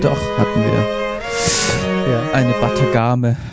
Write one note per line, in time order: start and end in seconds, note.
0.00 1.20 G#3
0.00 1.16 G#4
0.00 0.59 B4
0.00 1.20 D#5
0.61 1.20 C5
1.16 1.50 A#3
1.16 2.35 A#4
1.16 2.40 C#5
1.16 1.50 F5
1.52 1.78 G#3
1.52 1.79 F#5
1.78 2.07 F#3
1.78 2.98 D#5
2.09 2.37 D#3
2.37 2.97 G#3
2.37 2.69 G#4
2.37 2.98 C5
2.69 2.98 F#4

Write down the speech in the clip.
Doch, hatten wir. Ja. Eine Batagame,